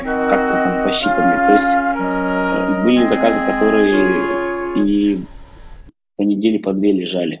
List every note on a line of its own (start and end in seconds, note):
0.00 0.99 D#3
0.00 0.97 C4
0.00 1.00 F#4
0.06 0.99 D#5
0.99 1.95 C#3
0.99 2.91 C#4
0.99 1.94 F4
0.99 1.96 F5
1.94 2.94 F#3
1.94 2.91 A#4
2.00 3.90 D#5
2.91 3.90 G#3
2.91 3.88 C4
2.91 4.89 G#4
3.89 4.90 C#3
3.89 4.86 F4
3.89 4.86 C#5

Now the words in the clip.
как-то там посчитанный, то есть э, были заказы, которые и по неделе, по две лежали.